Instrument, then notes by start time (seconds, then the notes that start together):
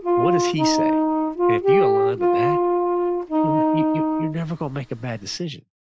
saxophone
0.00 F4
0.54 D#4
1.35 F4
1.60 G4
2.15 F4
3.27 D#4